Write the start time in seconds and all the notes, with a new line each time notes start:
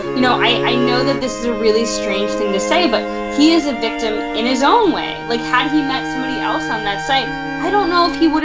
0.00 C#3 F4 G#4 C#5
1.21 G#3 D#4 C5 D#5
2.43 F5
3.62 A#3 D4 A#4
4.82 D#3 D#4 G5
7.23 C#4